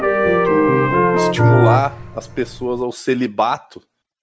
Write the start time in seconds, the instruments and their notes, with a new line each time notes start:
0.00 tuba G3, trombone G4, horn A#4, trumpet D5
0.24 tuba F3
0.46 tuba D#3, trumpet C5
0.67 tuba C3
0.91 tuba F3, trombone F4, horn A4
1.14 trombone D#4
1.36 tuba A#2, trombone D4, horn F4, trumpet A#4